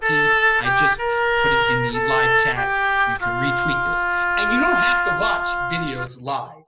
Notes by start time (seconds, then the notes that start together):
0.01 A4
0.63 G4
0.98 A#4
1.92 A4
2.55 G4
3.19 F4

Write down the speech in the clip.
T. I just put it in the live chat. You can retweet this, and you don't have to watch videos live.